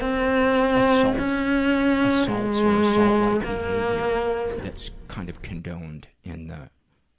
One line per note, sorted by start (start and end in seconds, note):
0.00 1.13 C4
1.18 2.26 C#4
2.26 3.40 G#3
3.44 4.57 A#3